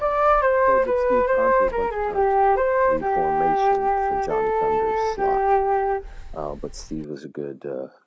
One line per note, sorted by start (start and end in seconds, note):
0.00 0.42 D5
0.42 0.85 C5
0.86 1.27 B4
1.27 1.70 C5
1.71 1.91 A#4
1.91 2.12 G#4
2.13 2.56 G4
2.56 2.99 C5
3.01 4.29 G4
4.29 5.15 A4
5.17 6.03 G4